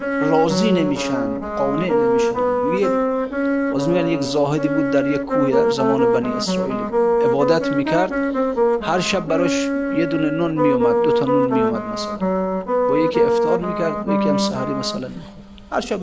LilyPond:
\new Staff \with { instrumentName = "bassoon" } { \time 4/4 \tempo 4 = 128 cis'4 fis4 cis4 gis4 | ais4 b4 c'4 cis'4 | cis4.~ cis16 cis'4. c'8 ais16~ | ais16 a8 ais8 gis8 fis8 gis8 ais4 b16~ |
b16 cis'8 dis'8 cis'8 c'8 ais8 gis4 cis'16~ | cis'2~ cis'8 b8 ais4 | b8 a8 gis4 fis4 b4 | ais4 gis4 g4 gis4 | }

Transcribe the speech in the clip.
راضی نمیشن قانع نمیشن. میگه باز میگن یک زاهدی بود در یک کوه در زمان بنی اسرائیل. عبادت می‌کرد. هر شب براش یه دونه نون میومد دو تا نون میومد مثلا. با یکی افتار می‌کرد با یکی هم سحری مثلا می‌خورد. هر شب